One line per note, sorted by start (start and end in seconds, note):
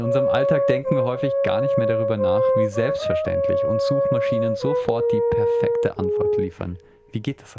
0.00 0.81 C#5
0.83 1.10 C5
1.12 2.17 C#5
2.17 2.71 C5
2.72 2.99 C#5
2.99 3.25 D#5
3.25 4.60 C#5
4.60 4.85 B4
4.85 5.93 A#4
5.96 6.50 G#4